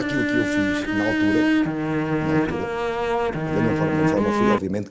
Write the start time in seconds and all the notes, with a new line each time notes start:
0.00 D4
0.84 D#4
1.65 D#3
2.49 A#3
3.34 D#3
4.17 G#3